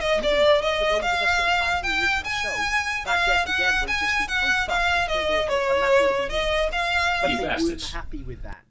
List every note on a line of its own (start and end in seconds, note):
0.00 0.20 D#5
0.22 0.62 D5
0.62 1.02 D#5
1.02 1.82 F5
1.82 2.23 G5
2.24 3.05 G#5
3.06 3.46 F5
3.46 3.86 F#5
3.87 4.28 G#5
4.28 4.68 F#5
4.68 5.08 F5
5.08 5.48 D#5
5.48 6.29 C#5
6.29 6.69 D#5
6.72 7.53 F5